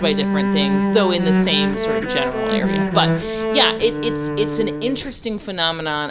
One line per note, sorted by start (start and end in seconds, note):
0.00 1.17 G3
1.17 1.47 F#3
1.47 1.73 G3
1.73 2.02 A3
2.05 2.32 B3
2.32 2.61 A3
2.62 2.92 G3
2.92 3.20 E3
3.20 3.79 A3
3.82 4.99 D3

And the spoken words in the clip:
by different things, though in the same sort of general area. But yeah, it, it's it's an interesting phenomenon